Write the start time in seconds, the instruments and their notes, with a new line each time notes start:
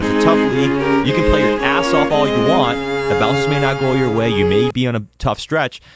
0.00 cello G#3, viola C4, violin D#4 G#4
0.50 cello C#3, viola C#4, violin F4
0.78 violin G4 A#4
1.05 cello G#3, viola D#4, violin G#4 C5
1.57 cello A#3, viola C#4, violin C#5
1.85 violin F4
2.10 cello G#3, viola C4, violin G#4 D#5
2.62 cello C#3, viola C#4, violin F5
4.22 violin G#4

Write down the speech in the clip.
It's a tough league. You can play your ass off all you want. The bounces may not go your way. You may be on a tough stretch,